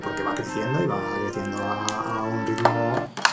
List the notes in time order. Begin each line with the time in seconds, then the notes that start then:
0.00 D#4 A#4 G5
0.23 D4
0.44 C4 C5 A5
0.84 A#3 F4 D5 A#5
1.31 C4 C5 G5
1.75 E4
2.00 A#4
2.20 C#4 A4 A5
2.62 D4 F4 F5